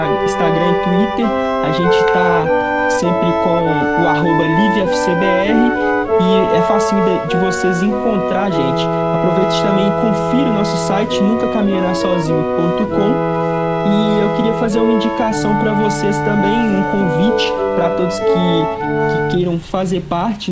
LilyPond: <<
  \new Staff \with { instrumentName = "clarinet" } { \time 4/4 \tempo 4 = 99 d''2 e''4 fis''4 | g''4 e''4 fis''4 a''4 | g''4 fis''4 e''2 | fis''4 dis''4 e''2~ |
e''2~ e''16 dis''4 cis''8.~ | cis''16 dis''4 e''2~ e''8.~ | e''16 cis''4 fis''2~ fis''8.~ | fis''4 e''2 fis''4 | }
  \new Staff \with { instrumentName = "flute" } { \time 4/4 b'2 c''2 | b'4 a'2. | b'4 a'8 b'8 cis''2~ | cis''4 b'2.~ |
b'2.~ b'16 gis'8 ais'16~ | ais'16 b'2.~ b'8.~ | b'16 a'2.~ a'8. | b'2 a'2 | }
  \new Staff \with { instrumentName = "saxophone" } { \time 4/4 g'2. a'4 | d'4 e'4 d'4 e'4 | d'8 e'8 fis'8 gis'8 a'2 | fis'2 gis'2~ |
gis'2~ gis'16 fis'4 e'8.~ | e'16 fis'4 gis'2~ gis'8.~ | gis'16 e'4 d'2~ d'8.~ | d'2 cis'4 a4 | }
  \new Staff \with { instrumentName = "tuba" } { \time 4/4 g2 c'4 a4 | b4 cis'4 d'4. cis'8 | b8 cis'8 d'4 a2 | ais4 b4 e2~ |
e2~ e16 b4 cis'8.~ | cis'16 b4 e2~ e8.~ | e16 a4 d4.~ d16 d'8 cis'8 | b8 a8 g4 a4 d4 | }
>>